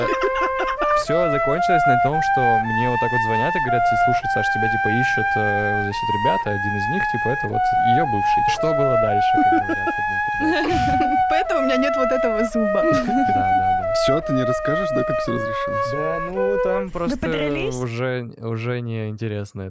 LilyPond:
\new Staff \with { instrumentName = "flute" } { \time 4/4 \tempo 4 = 114 c''4. d''8 e''4 f''4 | g''4 a''2 f''4 | g''2.~ g''16 ais''8.~ | ais''16 gis''2 fis''4 gis''8.~ |
gis''16 e''4 fis''4 gis''4.~ gis''16~ | gis''16 fis''4. e''2 dis''16~ | dis''8. fis''4. e''8. dis''4~ | dis''4 cis''2 b'4 | }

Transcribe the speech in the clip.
Все закончилось на том, что мне вот так вот звонят и говорят, слушай, Саш, тебя типа ищут э, вот здесь вот ребята, один из них, типа, это вот ее бывший. Что было дальше, как говорят в одной передаче. Поэтому у меня нет вот этого зуба. Да, да, да. Все, ты не расскажешь, да, как все разрешилось? Да, ну там просто уже, уже не интересно.